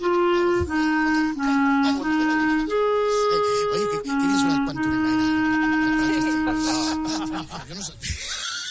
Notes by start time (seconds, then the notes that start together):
0.00 F4
0.66 D#4
1.35 C#4
2.00 D#4
2.67 G#4
4.04 C#4
4.73 D#4